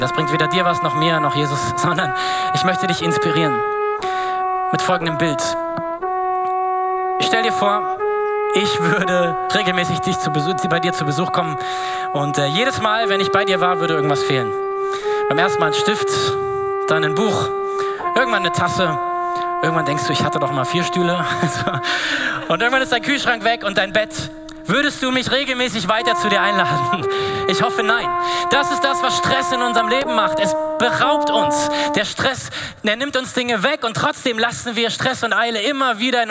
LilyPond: \new Staff \with { instrumentName = "trombone" } { \time 4/4 \tempo 4 = 60 f'2 fis'4 gis'4 | fis'4 e'4 fis'2 | gis'4 fis'2.~ | fis'4 g'2 gis'4 |
g'2 f'2~ | f'2 dis'2~ | dis'2 f'4 g'4 | f'2 dis'4 d'4 | }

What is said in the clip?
Das bringt weder dir was, noch mir, noch Jesus, sondern ich möchte dich inspirieren mit folgendem Bild. Stell dir vor, ich würde regelmäßig dich zu Besuch, bei dir zu Besuch kommen und äh, jedes Mal, wenn ich bei dir war, würde irgendwas fehlen. Beim ersten Mal ein Stift, dann ein Buch, irgendwann eine Tasse. Irgendwann denkst du, ich hatte doch mal vier Stühle. und irgendwann ist dein Kühlschrank weg und dein Bett. Würdest du mich regelmäßig weiter zu dir einladen? Ich hoffe nein. Das ist das, was Stress in unserem Leben macht. Es beraubt uns. Der Stress, der nimmt uns Dinge weg und trotzdem lassen wir Stress und Eile immer wieder in